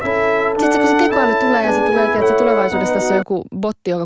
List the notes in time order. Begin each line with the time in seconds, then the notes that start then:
0.00 C#4 E4 A4 E5
0.55 D4 F#5
1.08 C#4 E4 A5
1.63 B3 D4 G#4 G#5
1.94 E4
2.16 A3 C#5 F#5
2.71 B3 D#4 B4
2.98 F#4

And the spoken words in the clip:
tiedätkö, kun se tekoäly tulee ja se tulee, tiedätkö, tulevaisuudessa tässä on joku botti, joka